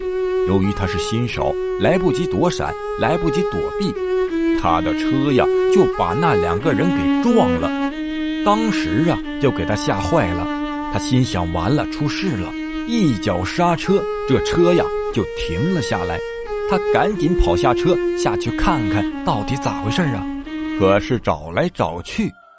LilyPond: \new Staff \with { instrumentName = "viola" } { \time 4/4 \tempo 4 = 91 fis'4 gis'4 fis'2 | gis'2 fis'8 e'8 dis'4 | fis'4 gis'4 cis'4 b8 cis'8 | dis'2 d'2~ |
d'4 dis'2.~ | dis'4 gis'2 ais'4~ | ais'4 gis'4 f'2 | dis'4 cis'2 dis'4 | }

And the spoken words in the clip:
由于他是新手，来不及躲闪，来不及躲避。他的车呀，就把那两个人给撞了，当时啊，就给他吓坏了。他心想：完了，出事了！一脚刹车，这车呀就停了下来。他赶紧跑下车，下去看看到底咋回事啊！可是找来找去，